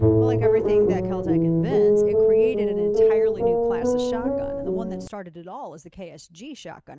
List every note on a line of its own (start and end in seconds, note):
0.00 0.41 A2
0.41 0.62 A3
0.63 0.84 G#3
0.86 1.25 F#3
1.25 1.67 E3
1.70 2.11 G#3
2.11 2.53 A3
2.53 2.94 G#3
2.94 3.36 A3
3.39 3.81 A#3
3.81 4.23 B3
4.23 4.65 C#4
4.65 5.07 F#3